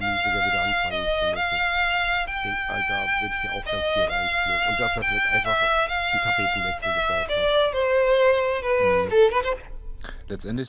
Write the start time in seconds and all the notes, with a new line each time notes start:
0.00 F5
0.90 D#5
1.35 F5
2.26 G5
3.66 D#5
4.09 F5
5.01 G5
5.44 E5
5.88 F5
6.82 E5
7.28 D5
7.72 C5
8.62 B4
9.10 A4
9.31 B4
9.43 C5